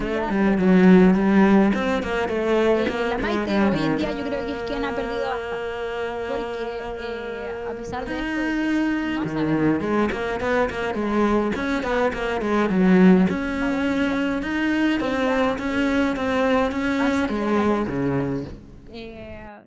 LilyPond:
\new Staff \with { instrumentName = "cello" } { \time 4/4 \tempo 4 = 104 a8 g8 fis4 g4 c'8 ais8 | a4 ais8 gis8 g8 dis8 ais4~ | ais1~ | ais2 dis'2 |
dis4 gis8 ais8 b8 ais8 gis4 | cis'8 b8 ais8 gis8 fis4 cis'4~ | cis'4 dis'4 c'4 cis'4 | c'4 cis'4 gis4 cis4 | }